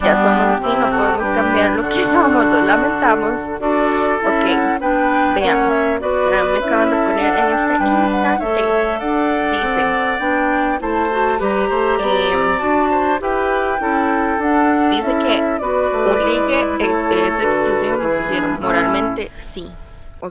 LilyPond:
<<
  \new Staff \with { instrumentName = "flute" } { \time 4/4 \tempo 4 = 100 g'4. a'8 b'4 a'4~ | a'2 d''4 e''8 fis''8 | g''4 fis''8 e''8 d''4 e''4 | fis''8 g''16 a''16 g''8 fis''8 e''4 fis''4~ |
fis''4 g''4 a''4 ais''4~ | ais''4 a''4 g''2 | fis''4 e''4 d''2 | cis''4 b'2 a'4 | }
  \new Staff \with { instrumentName = "oboe" } { \time 4/4 d'4 e'8 fis'8 g'4 fis'4~ | fis'2 a'2 | b'4 cis''4 b'4. a'8~ | a'4 b'4 cis''4 d''4~ |
d''2 c''4 b'8 c''8 | d''4. c''8 b'4 a'4~ | a'2 b'2 | a'2 gis'4 e'4 | }
  \new Staff \with { instrumentName = "clarinet" } { \time 4/4 b4 c'4 d'2~ | d'2 fis'4 e'4 | d'4 cis'4 fis'4 e'4 | d'2 a'2~ |
a'4 d'4 e'8 fis'8 g'4~ | g'4 fis'4 g'4 e'4 | d'4 e'4 fis'4 e'4~ | e'4 fis'4 e'8 d'8 cis'4 | }
  \new Staff \with { instrumentName = "bassoon" } { \time 4/4 g4 c4 g,4 d4~ | d2 d'4 cis'4 | b4 ais4 b4 cis'4 | d'4 g4 a4 d'4 |
c'4 b4 a4 g8 a8 | b8 c'8 d'4 e'4 cis'4 | d'4 cis'4 b8 a8 gis4 | a4 d4 e4 a,4 | }
>>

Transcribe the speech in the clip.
ya somos así, no podemos cambiar lo que somos, lo lamentamos. Ok, vean, me acaban de poner en este instante. Dice. Em, dice que un ligue e, es exclusivo, me pusieron moralmente sí. O